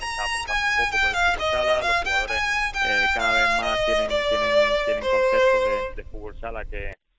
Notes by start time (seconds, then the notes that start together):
0.00 A#5
0.47 G#5
0.91 G5
1.13 F5
1.39 D#5
1.81 F5
2.04 G5
2.27 G#5
2.73 G5
3.19 F5
3.62 D#5
4.09 D5
5.02 C5